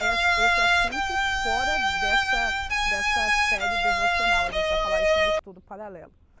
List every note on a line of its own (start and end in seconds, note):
0.00 0.90 F5
0.91 2.69 G5
2.69 3.59 G#5
3.59 4.49 F5
4.51 5.39 D#5